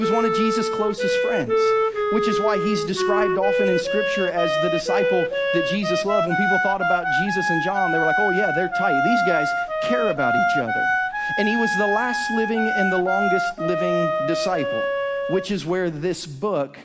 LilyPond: \new Staff \with { instrumentName = "clarinet" } { \time 4/4 \tempo 4 = 124 a'2 b'4 a'4 | gis'2 fis'4 b'4 | cis''4 dis''4 b'4 cis''4 | dis''8 e''8 fis''4 f''8 fis''8 gis''4 |
fis''2 f''2 | dis''4 f''4 fis''4 gis''4~ | gis''2 fis''4 f''4 | dis''2 cis''2 | }